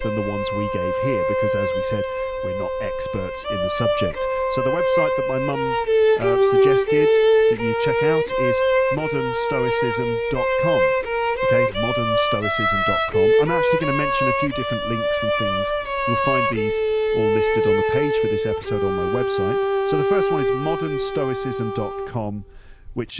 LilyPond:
\new Staff \with { instrumentName = "violin" } { \time 4/4 \tempo 4 = 87 c''1~ | c''4 d''4 c''2 | ais'8 a'8 g'4 a'4 ais'4 | c''4 ais'2 c''4 |
ais'8 c''8 d''4 e''4 a'8 b'8 | cis''4 d''2 cis''4 | a'2. g'4~ | g'1 | }